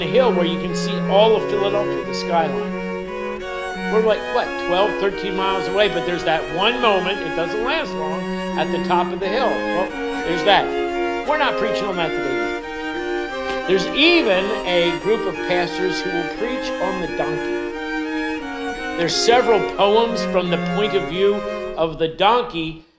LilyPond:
<<
  \new Staff \with { instrumentName = "violin" } { \time 4/4 \tempo 4 = 88 cis''1~ | cis''4 fis''4 gis''4. fis''8~ | fis''4. gis''2 ais''8~ | ais''4. gis''4 fis''4 f''8~ |
f''8 dis''4 f''4 g''4.~ | g''8 ais''2 gis''8 g''4 | gis''2 g''8 gis''8 fis''4 | f''4 dis''4 f''4 dis''4 | }
  \new Staff \with { instrumentName = "violin" } { \time 4/4 ais'4 gis'8 ais'8 b'4 ais'8 gis'8 | ais'8 b'8 cis''8 ais'8 dis''8 cis''8 b'8 ais'8~ | ais'8 dis''2 cis''4.~ | cis''4. c''4 ais'4 gis'8 |
ais'8 c''4 ais'2 c''8 | d''4 dis''8 f''8 ais'2 | c''4 ais'2. | gis'8 ais'8 c''4 cis''4 c''4 | }
  \new Staff \with { instrumentName = "viola" } { \time 4/4 fis'4 gis'4 fis'8 f'8 fis'4~ | fis'2~ fis'8 f'4 fis'8~ | fis'2~ fis'8 f'4 fis'8~ | fis'8 f'4 dis'4 cis'8 dis'8 f'8~ |
f'8 gis'4 f'4 dis'8 f'8 g'8 | dis'8 gis'8 g'8 f'8 g'8 f'8 dis'4~ | dis'4 f'4 dis'4 cis'8 dis'8 | f'8 fis'8 gis'2~ gis'8 fis'8 | }
  \new Staff \with { instrumentName = "cello" } { \time 4/4 fis4 f4 cis4 fis4~ | fis8 gis8 ais8 fis8 b8 cis'4 dis'8 | cis'8 b8 ais8 b8 gis8 cis'4 fis8~ | fis4. gis4 ais8 c'8 cis'8~ |
cis'8 c'4 d'4 dis'8 d'8 c'8~ | c'8 ais8 c'8 d'8 dis'8 d'8 dis'8 d'8 | c'4 d'4 dis'4 ais8 c'8 | cis'4 gis8 fis8 f8 cis8 gis4 | }
>>